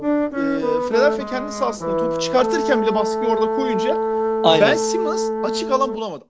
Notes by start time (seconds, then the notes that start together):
0.00 D4
0.31 C#4
0.60 B3
0.90 A3
1.17 G#3
1.79 E3
2.38 A3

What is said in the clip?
E, Philadelphia kendi sahasından topu çıkartırken bile baskıyı orada koyunca Aynen. Ben Simmons açık alan bulamadı.